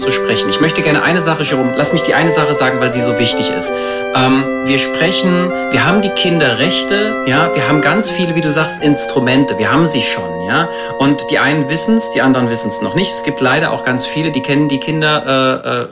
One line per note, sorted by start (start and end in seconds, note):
0.00 1.45 G3
0.00 2.18 G4
0.00 1.47 B4
0.00 1.46 D5
1.46 1.82 C4
1.46 2.55 C5
1.46 2.93 E5
1.85 2.21 B3
2.19 2.95 A3
2.19 2.54 A4
2.54 2.91 C5
2.54 2.90 E5
2.90 3.28 D4
2.90 3.31 B4
2.90 4.37 D5
2.90 3.65 F#5
3.28 3.65 C4
3.28 3.64 A4
3.64 4.39 B3
3.64 7.30 G4
3.64 4.37 G5
4.37 5.85 C4
4.37 5.85 C5
4.37 5.47 E5
5.49 5.84 F5
5.84 6.58 B3
5.84 6.57 D5
5.84 6.57 G5
6.57 7.31 C4
6.57 8.77 C5
6.57 7.30 E5
7.30 7.70 G#3
7.30 8.07 C4
7.30 8.03 F5
7.72 8.05 G3
8.05 8.78 F3
8.05 15.35 F4
8.05 8.79 G#5
8.78 15.35 A#3
8.78 15.35 C#5
8.78 9.15 G5
9.15 15.35 A#5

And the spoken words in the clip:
zu sprechen? Ich möchte gerne eine Sache, Jerome, lass mich die eine Sache sagen, weil sie so wichtig ist. Ähm, wir sprechen, wir haben die Kinderrechte, ja, wir haben ganz viele, wie du sagst, Instrumente, wir haben sie schon, ja. Und die einen wissen es, die anderen wissen es noch nicht. Es gibt leider auch ganz viele, die kennen die Kinder,